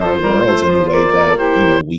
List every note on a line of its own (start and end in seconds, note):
0.00 0.19 F3
0.00 1.39 F4
0.00 0.20 A4
0.00 0.90 C5
0.20 0.44 G3
0.20 0.43 A#4
0.45 0.65 A3
0.45 1.14 C5
0.65 0.88 F3
0.91 1.81 A#3
0.91 1.38 D5
1.17 1.27 A#4
1.27 1.36 A4
1.36 1.81 E4
1.36 1.81 G4
1.36 1.81 C5